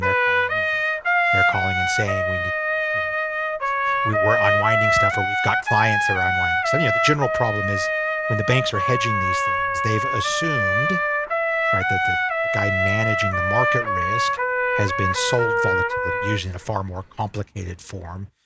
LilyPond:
\new Staff \with { instrumentName = "trumpet" } { \time 4/4 \tempo 4 = 117 b'4 dis''4 f''4 fis''4 | dis''2. cis''4 | dis''4 e''4 fis''4 gis''4 | fis''4 e''4 dis''2~ |
dis''4 cis''2. | d''2 e''4 fis''4 | e''2 d''4 cis''4 | b'4 cis''8 b'8 ais'4 b'4 | }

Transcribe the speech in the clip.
they're calling me. They're calling and saying we need you know we, we're unwinding stuff or we've got clients that are unwinding stuff. You know the general problem is when the banks are hedging these things, they've assumed, right, that the, the guy managing the market risk has been sold volatility using a far more complicated form,